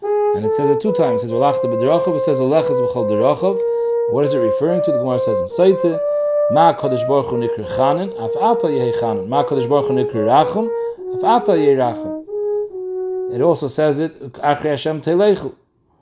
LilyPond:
\new Staff \with { instrumentName = "horn" } { \time 4/4 \tempo 4 = 142 gis'4 a'4 b'4 c''4~ | c''2 b'4 c''4 | ais'2 c''4 d''4 | c''4 ais'8 c''8 d''2 |
dis''4 ais'4 c''4 ais'4~ | ais'2 b'8 ais'8 gis'4 | cis''8 b'8 ais'4 fis'4 gis'4 | dis'4 gis'4 fis'2 | }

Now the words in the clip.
And it says it two times. It says halachta bedrachav, it says alechas b'chal derachav. What is it referring to? The Gemara says in Saita, Ma Kodesh Baruch Hu Nikr Chanan, Af Ata Yehi Chanan. Ma Kodesh Baruch Hu Nikr Rachum, Af Ata Yehi Rachum. It also says it, Achri Hashem Teilechu.